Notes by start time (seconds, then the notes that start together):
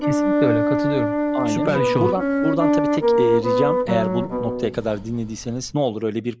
0.00 D4
1.71 B3
2.16 C#4
2.57 D4
3.00 A#3
3.41 B3
3.86 F#3
4.27 B2